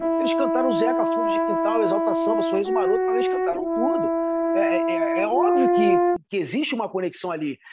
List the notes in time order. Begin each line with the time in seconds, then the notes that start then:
0.00 E4
2.64 F#4
3.55 E4
5.31 F4